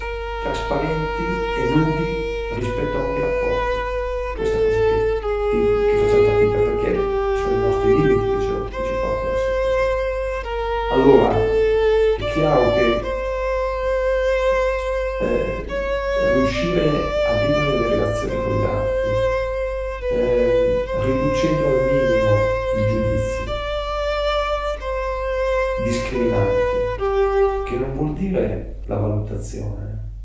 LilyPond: \new Staff \with { instrumentName = "violin" } { \time 4/4 \tempo 4 = 69 ais'2. b'4~ | b'4 a'4 gis'2 | g'2 c''2 | ais'4 a'4 d''4 c''4~ |
c''2 cis''4 d''4~ | d''4 c''2 b'4 | c''2. d''4~ | d''8 c''4. b'4 g'4 | }